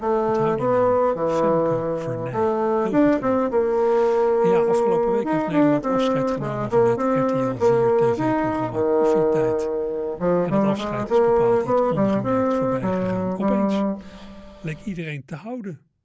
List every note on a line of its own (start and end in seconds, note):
0.00 0.58 A3
0.58 1.14 B3
1.14 2.31 E3
2.31 2.90 A3
2.91 3.20 D4
3.21 3.50 C4
3.51 5.23 A#3
5.23 5.51 D#4
5.51 5.80 D4
5.82 6.39 C4
6.39 6.68 G#3
6.70 6.96 A#3
6.96 7.54 C4
7.59 8.17 A#3
8.17 8.72 D#4
8.72 10.18 D#3
10.19 10.49 F3
10.49 10.77 G3
10.77 11.06 G#3
11.09 11.65 A#3
11.65 11.94 B3
11.95 12.23 G3
12.23 12.81 C4
12.81 13.39 F#3
13.39 13.97 G3